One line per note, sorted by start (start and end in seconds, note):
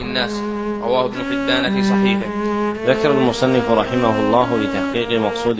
0.03 1.13 G#3
1.14 1.65 C#4
1.65 2.20 G3
2.22 2.75 G#3
2.75 3.28 A3
3.28 3.83 A#3
3.85 4.40 C4
4.41 4.96 C#4
4.97 5.51 A#3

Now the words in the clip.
الناس. رواه ابن حبان في صحيحه. ذكر المصنف رحمه الله لتحقيق مقصود